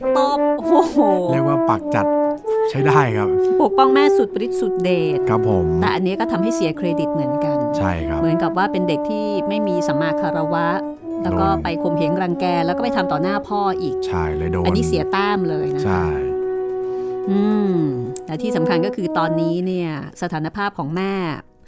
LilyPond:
\new Staff \with { instrumentName = "horn" } { \time 4/4 \tempo 4 = 98 c'8 d'8 e'8 d'8 e'4 d'4 | a'8 g'8 fis'4 g'4 fis'4~ | fis'2 e'4 d'4~ | d'4 e'4 d'2~ |
d'2 e'4 d'4 | cis'2 fis'2~ | fis'1~ | fis'2 b4 dis'4 | }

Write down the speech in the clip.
ตอบโอ้โหเรียกว่าปักจัดใช้ได้ครับปกป้องแม่สุดฤทธิ์สุดเดชครับผม แต่อันนี้ก็ทำให้เสียเครดิตเหมือนกัน ใช่ครับ เหมือนกับว่าเป็นเด็กที่ไม่มีสัมมาคารวะแล้วก็โดนไปข่มเหงรังแก แล้วก็ไปทำต่อหน้าพ่ออีก ใช่เลยโดน อันนี้เสียแต้มเลยนะคะใช่อืมและที่สำคัญก็คือตอนนี้เนี่ยสถานภาพของแม่